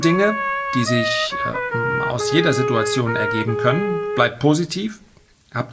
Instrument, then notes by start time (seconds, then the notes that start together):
trumpet
0.00 C#5
0.85 D#5
1.30 C#5
1.52 B4
1.71 A#4
2.18 G#4
3.05 A#4
3.46 G#4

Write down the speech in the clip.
Dinge, die sich äh, aus jeder Situation ergeben können. Bleibt positiv. Habt